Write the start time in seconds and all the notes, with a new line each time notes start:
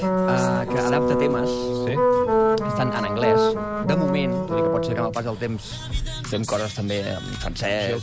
0.00 F#3
0.66 B2
1.94 B3
2.25 A3
2.59 G#3
3.19 A3
3.54 G#3
3.85 F#3
4.47 E3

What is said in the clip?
uh, que adapta temes Sí? estan en anglès. De moment, tot i que pot ser que amb el pas del temps fem coses també en francès...